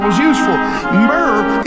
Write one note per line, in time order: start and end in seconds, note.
0.00 0.81 G#3
0.00 0.81 C4
0.00 0.81 D#4
0.00 1.23 G#4
0.81 1.63 C#3
0.81 1.63 C#4
0.81 1.22 F4
1.24 1.63 G4
1.24 1.63 A#4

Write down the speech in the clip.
was used for myrrh